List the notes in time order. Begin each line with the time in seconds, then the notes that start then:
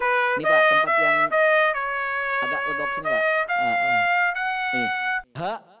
0.00 B4
0.43 D#5
0.86 E5
1.30 D#5
1.74 C#5
3.03 D#5
3.48 F5
4.35 F#5